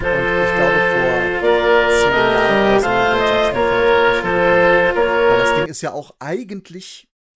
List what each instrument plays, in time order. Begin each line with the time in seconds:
0.00 bassoon F3, cello F4, oboe A4, clarinet C5
1.40 bassoon A#3, oboe A#4, clarinet D5
2.10 bassoon A3, cello G4, clarinet D#5
2.48 bassoon G3
2.81 bassoon A3, cello F4, oboe C5, clarinet F5
3.18 clarinet D#5
3.52 bassoon A#3, oboe A#4, clarinet C#5
4.22 bassoon F3, oboe A4, clarinet C5
4.94 bassoon A#3, oboe A#4, clarinet C#5